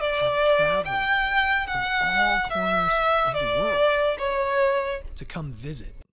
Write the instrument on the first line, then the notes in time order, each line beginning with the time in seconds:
violin
0.00 D5
0.85 G5
1.66 F#5
2.50 E5
3.33 D5
4.18 C#5